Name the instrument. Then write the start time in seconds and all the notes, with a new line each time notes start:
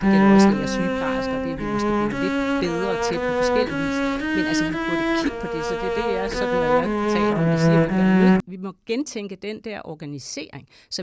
cello
0.01 G3
0.52 C4
1.58 G#3
2.11 C#4
2.64 A#3
3.13 B3
3.69 C#4
4.20 D#4
4.72 E4
5.26 A#3
6.33 B3
6.83 G#3
7.36 E3
7.89 F#3